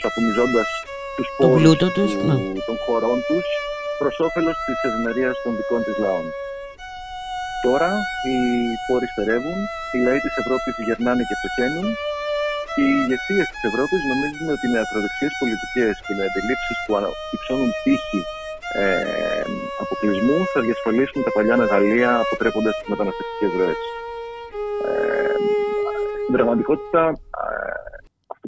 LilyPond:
\new Staff \with { instrumentName = "violin" } { \time 4/4 \tempo 4 = 71 e''4 cis''2 d''4~ | d''4 e''4 cis''2 | fis''2. e''4~ | e''4 fis''4 d''4 e''8 fis''8 |
gis''4 fis''2 f''4 | dis''2 f''8 dis''8 cis''4~ | cis''4 c''4 cis''8 dis''8 ais'4~ | ais'4 gis'2. | }